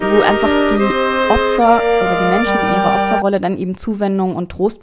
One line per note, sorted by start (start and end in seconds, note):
0.00 0.39 D#4
0.00 1.21 G4
0.00 0.79 A#4
0.00 1.62 D#5
0.41 0.80 D4
0.79 1.61 C4
0.79 1.59 C5
1.23 1.62 G#4
1.59 2.02 A#3
1.59 3.22 A#4
1.59 3.22 D5
1.59 2.44 F5
2.02 2.43 G#3
2.44 3.22 G3
2.44 3.22 G5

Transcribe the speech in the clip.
wo einfach die Opfer oder die Menschen in ihrer Opferrolle dann eben Zuwendung und Trost